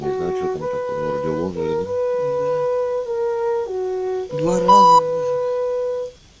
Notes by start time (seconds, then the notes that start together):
0.01 F#4
0.59 B4
1.55 A#4
1.85 B4
3.06 A#4
3.66 F#4
4.29 B4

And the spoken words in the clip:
не знаю, что там такое. Вроде ложили, да? Да. Два раза уже.